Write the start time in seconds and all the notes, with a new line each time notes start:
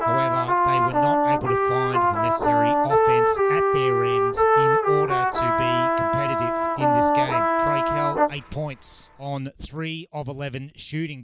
0.00 E4
0.47 F4
0.92 D4
1.45 G4
1.93 F4
2.15 E4
2.43 D4
2.89 A4
3.36 G4
4.36 A4
4.83 G4
5.09 F#4
5.35 E4
6.79 D4
7.30 E4
8.17 D4